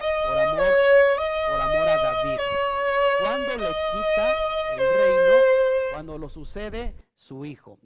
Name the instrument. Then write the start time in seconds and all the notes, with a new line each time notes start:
violin
0.00 D#5
0.58 C#5
1.18 D#5
2.38 C#5
3.58 D#5
4.78 C5